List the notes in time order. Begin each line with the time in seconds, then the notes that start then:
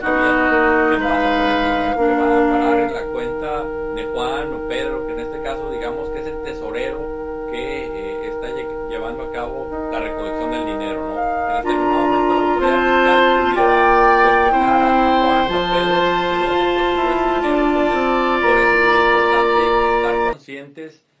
0.00 B3 D#4 F#4 D#5
0.49 A#3
0.97 G#3 B4 F5
1.95 A#3 D4 A#4
2.87 D#3 D#4
2.94 G5
9.70 D#4
11.14 F5
11.62 D4 F4 A#5
12.58 C4 C5 A5
13.55 A#3 D5 G5
14.49 C4 E4 C5
15.47 F3 F4 A5
16.45 F4
16.96 E4
17.42 D4 D5
17.92 C4
18.41 A#3 A#5